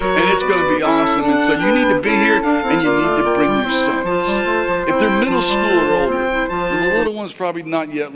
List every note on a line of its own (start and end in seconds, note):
0.00 0.38 F#3
0.00 0.80 F#4
0.00 0.39 A#4
0.00 0.39 C#5
0.39 0.79 B3
0.39 0.79 B4
0.39 0.80 D5
0.79 1.19 C#4
0.79 1.21 E4
0.79 1.60 A4
0.79 1.22 E5
1.19 1.60 D4
1.19 2.02 D4
1.19 1.58 F#5
1.58 2.02 B3
1.58 2.01 B4
1.58 1.99 G5
2.02 2.43 C#4
2.02 2.43 E4
2.02 2.83 A4
2.02 2.42 A5
2.42 2.63 D4
2.42 2.62 D4
2.42 3.23 F5
2.62 2.82 C4
2.62 2.83 E4
2.83 3.01 A#3
2.83 3.63 F4
2.83 3.63 D5
3.01 3.22 A3
3.24 3.44 A#3
3.24 4.05 G5
3.47 3.63 G3
3.63 4.03 C4
3.63 4.04 E4
3.63 7.07 C5
4.03 4.23 F3
4.03 4.87 F4
4.03 4.86 A5
4.25 4.44 G3
4.44 4.65 A3
4.67 4.87 F3
4.86 5.27 C4
4.86 5.28 E4
4.86 5.26 G5
5.26 5.47 F3
5.26 6.29 F4
5.26 6.07 A5
5.47 5.67 G3
5.67 5.87 A3
5.87 6.06 F3
6.06 6.47 C4
6.06 6.48 G5
6.30 6.49 E4
6.48 7.07 F3
6.48 6.89 F4
6.48 7.07 A5
6.90 7.07 D#4